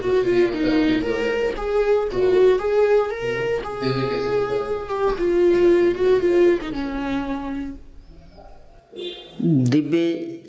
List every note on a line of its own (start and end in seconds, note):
0.00 0.25 F#4
0.25 0.51 F4
0.53 1.02 D#4
1.02 1.54 A#4
1.56 2.08 G#4
2.11 2.59 F#4
2.59 3.10 G#4
3.10 3.62 A#4
3.63 4.88 G#4
4.88 5.14 G4
5.18 5.95 F4
5.95 6.20 F#4
6.20 6.59 F4
6.61 6.72 D#4
6.72 7.75 C#4